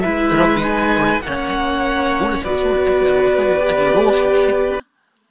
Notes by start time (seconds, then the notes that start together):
0.00 G#3 E4 B4 E5
0.59 D#4 G#5
1.20 A#3 C#5 F#5
1.27 C#4
2.43 B3 F#4 B4 D5
3.59 G4